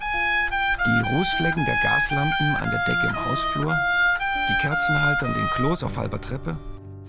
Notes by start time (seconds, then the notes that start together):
0.00 G#5
0.50 G5
0.78 F5
1.03 G5
1.56 G#5
2.09 G5
2.64 F5
3.12 D#5
3.68 F5
4.19 G5
4.70 F5
5.23 D#5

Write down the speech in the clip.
Die Rußflecken der Gaslampen an der Decke im Hausflur, die Kerzenhalter an den Klos auf halber Treppe,